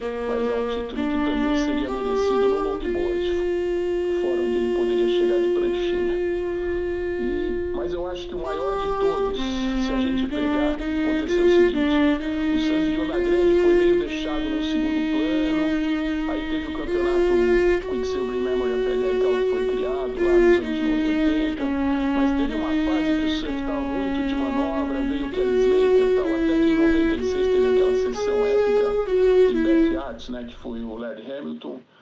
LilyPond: \new Staff \with { instrumentName = "viola" } { \time 4/4 \tempo 4 = 64 ais4 d'4 g'4 f'4~ | f'1~ | f'4 g'4 c'4 d'8 dis'8 | f'8 d'8 dis'4 f'4 dis'4~ |
dis'2 f'4 fis'4~ | fis'4. f'8 dis'4 cis'4 | dis'4 cis'2 fis'4 | e'4 fis'4 gis'4 fis'8 e'8 | }